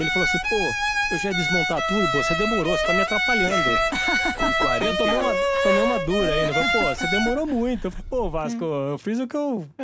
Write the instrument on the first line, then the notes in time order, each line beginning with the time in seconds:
violin
0.00 F#5
0.43 G#5
1.30 F#5
1.77 E5
2.65 D#5
2.86 E5
3.08 F#5
3.50 E5
3.92 F#5
4.38 E5
4.80 D#5
5.20 C#5
6.09 D#5
6.51 F5
6.97 F#5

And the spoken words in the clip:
Ele falou assim: pô, eu já ia desmontar tudo, pô, você demorou, você tá me atrapalhando. Com 40. Eu tomei uma, tomei uma dura ainda. falei, pô, você demorou muito. Eu falei, pô, Vasco, eu fiz o que eu